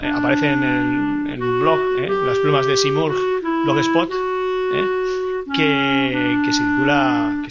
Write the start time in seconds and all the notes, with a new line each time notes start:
0.01 D4
1.37 F#4
2.06 G4
3.06 F#4
3.41 E4
4.07 F#4
5.45 C#4
6.11 D4